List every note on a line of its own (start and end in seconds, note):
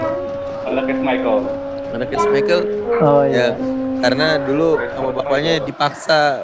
0.00 0.70 C#4
0.72 1.42 C4
1.42 2.13 C#4
2.14 2.84 G#3
2.84 3.55 A#3
3.57 4.24 C4
4.24 5.67 C#4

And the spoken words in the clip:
Anaknya Michael. Anaknya Michael. oh Ya, iya karena dulu sama bapaknya dipaksa